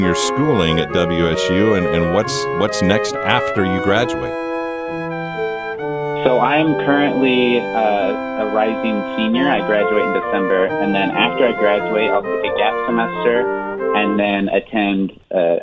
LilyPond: <<
  \new Staff \with { instrumentName = "trumpet" } { \time 4/4 \tempo 4 = 135 cis''2. dis''4~ | dis''4 cis''4 dis''4 e''4 | fis''4 gis''2~ gis''8 g''8~ | g''4 fis''2 g''4~ |
g''1~ | g''4 a''8 g''8 f''4 d''4 | g''4 f''2~ f''8 dis''8 | d''4 c''4 ais'4 c''4 | }
  \new Staff \with { instrumentName = "horn" } { \time 4/4 gis'4 ais'8 c''8 cis''2 | c''4 gis'4 c''4 cis''4 | b'1 | a'2. b'4~ |
b'2 c''2~ | c''2. ais'4~ | ais'4 a'8 ais'8 c''8 a'8 ais'8 c''8~ | c''8 ais'4 a'8 g'4. f'8 | }
  \new Staff \with { instrumentName = "trombone" } { \time 4/4 f'4. fis'8 gis'4 ais'4 | gis'8 fis'8 f'4 gis'2 | fis'4 e'2.~ | e'4 d'2.~ |
d'2 e'2~ | e'4 f'8 e'8 f'2 | dis'8 d'8 c'4 f'8 dis'8 d'8 c'8 | d'16 dis'16 f'4 dis'8 d'4 c'4 | }
  \new Staff \with { instrumentName = "tuba" } { \time 4/4 cis'8 c'8 ais4 f4 fis4 | gis4 cis4 gis4 cis'4 | dis'4 e'2 e4 | a4 d2 g4~ |
g2 c'2~ | c'4 f4 a4 ais4 | dis4 f8 g8 a8 f8 g8 a8 | ais4 f4 g4 a4 | }
>>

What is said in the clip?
your schooling at WSU, and, and what's what's next after you graduate? So I'm currently uh, a rising senior. I graduate in December, and then after I graduate, I'll take a gap semester and then attend uh,